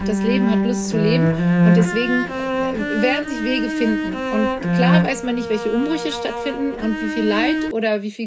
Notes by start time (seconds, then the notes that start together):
0.00 G3
0.92 E3
1.37 F3
1.85 F4
2.28 C4
2.78 D4
3.23 D#4
4.12 C4
4.63 F3
5.05 A#3
6.80 D#4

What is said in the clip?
Das Leben hat Lust zu leben. Und deswegen äh, werden sich Wege finden. Und klar weiß man nicht, welche Umbrüche stattfinden und wie viel Leid oder wie viel